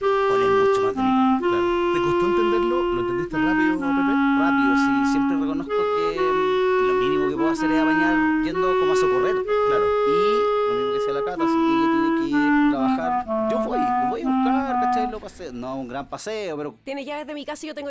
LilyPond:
\new Staff \with { instrumentName = "clarinet" } { \time 4/4 \tempo 4 = 127 g'2 c'4 f'4~ | f'2. dis'4 | cis'1 | gis'4 fis'2~ fis'8 e'8 |
dis'2 fis'2 | gis'1 | e'2 d'4 c'8 b8 | a4 b4 c'4 b4 | }